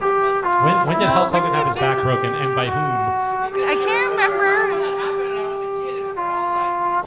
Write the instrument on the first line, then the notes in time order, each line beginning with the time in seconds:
trombone
0.00 G4
0.43 F4
0.87 E4
1.32 F4
1.76 G4
2.65 F#4
3.52 G4
6.16 F4